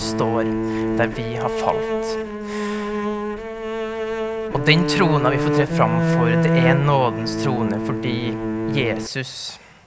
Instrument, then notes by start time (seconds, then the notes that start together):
cello
0.00 A2
1.14 A3
2.25 G#3
3.37 A3
4.55 D3
5.69 E3
6.79 A2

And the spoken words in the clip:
står der vi har falt. Og den trona vi får tre fram for, det er nådens trone fordi Jesus